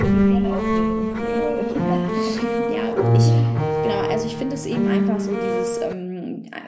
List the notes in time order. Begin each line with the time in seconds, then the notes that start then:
0.01 G3
0.57 A3
1.17 A#3
1.78 F3
2.07 A3
2.38 A#3
3.00 A#2
3.56 D#3
4.74 G3
5.32 A#3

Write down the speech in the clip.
die wir gerne aufnehmen in unserem ja. ja, ich, genau, also ich finde es eben einfach so dieses, ähm,